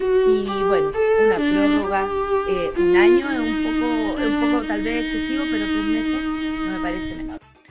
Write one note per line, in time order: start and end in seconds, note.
0.00 0.46 F#4
0.47 0.93 G4
0.94 1.37 A4
1.37 1.82 D4
1.82 2.75 G4
2.75 3.22 F4
3.23 4.15 D#4
4.16 4.62 D4
4.62 7.37 D#4